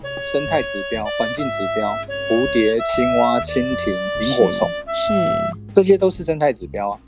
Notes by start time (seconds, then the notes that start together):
0.03 C#5
1.04 D5
1.38 E5
2.08 C#5
2.77 E5
3.47 D5
4.86 E5